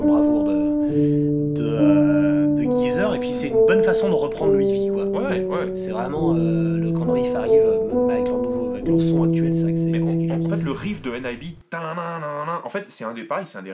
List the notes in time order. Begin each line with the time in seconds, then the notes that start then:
0.00 D4
0.88 D3
1.76 D4
2.64 B3
3.49 A3
4.41 G3
5.27 F#3
6.17 E3
7.05 B3
7.45 A3
7.91 B3
8.85 E3